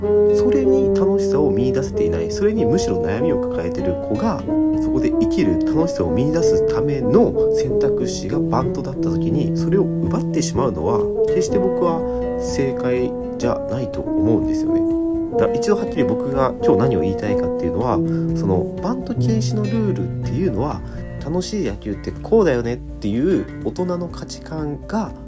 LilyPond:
\new Staff \with { instrumentName = "tuba" } { \time 4/4 \tempo 4 = 94 gis4 g2 gis4 | ais4 b4 cis'4 dis'4 | e'8 dis'8 cis'8 b8 a4 b8 a8 | gis8 fis8 e8 fis8 e2~ |
e8 fis8 gis8 a8 b2~ | b4 cis'4 dis'4 e'4 | ais4 b4 ais4 b4 | e4 fis4 b,2 | }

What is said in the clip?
それに楽しさを見いだせていないそれにむしろ悩みを抱えてる子がそこで生きる楽しさを見いだすための選択肢がバントだった時にそれを奪ってしまうのは決して僕は正解じゃないと思うんですよね。だ一度はっきり僕が今日何を言いたいかっていうのはそのバント禁止のルールっていうのは楽しい野球ってこうだよねっていう大人の価値観が